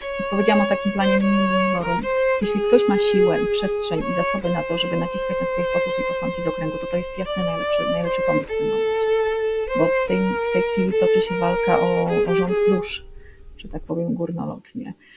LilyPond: \new Staff \with { instrumentName = "violin" } { \time 4/4 \tempo 4 = 149 cis''2~ cis''8 c''8 cis''4~ | cis''8 ais'8 c''4 gis'2~ | gis'2 cis''4 c''4~ | c''1~ |
c''2 d''2 | c''4 a'2. | c''4 ais'2 a'4 | ais'2 gis'8 g'8 gis'4 | }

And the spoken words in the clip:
Więc powiedziałam o takim planie minimorum. Jeśli ktoś ma siłę i przestrzeń i zasoby na to, żeby naciskać na swoich posłów i posłanki z okręgu, to to jest jasny najlepszy, najlepszy pomysł w tym momencie. Bo w tej, w tej chwili toczy się walka o, o rząd dusz, że tak powiem górnolotnie